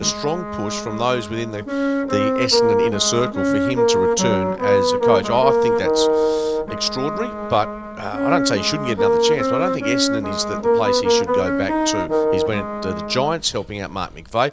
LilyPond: \new Staff \with { instrumentName = "bassoon" } { \time 4/4 \tempo 4 = 144 gis1 | cis'4 c'4 ais4 gis4 | cis'4 ais4 fis4 b4 | ais8 gis8 ais4 dis2 |
gis2.~ gis8 cis'8~ | cis'8 gis4 ais4 c'4 cis'8~ | cis'8 gis4 ais8 b8 ais8 b8 cis'8 | dis'4 dis4 gis2 | }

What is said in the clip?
a strong push from those within the the Essendon inner circle for him to return as a coach. I think that's extraordinary, but. Uh, I don't say he shouldn't get another chance, but I don't think Essendon is the, the place he should go back to. He's been at uh, the Giants helping out Mark McVeigh.